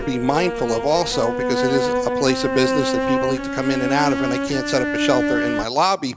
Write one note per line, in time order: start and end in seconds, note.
0.00 1.12 A#3
1.12 2.25 B3
2.25 3.37 C4
3.37 4.50 C#4
4.51 5.64 D4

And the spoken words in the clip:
be mindful of also because it is a place of business that people need to come in and out of, and I can't set up a shelter in my lobby,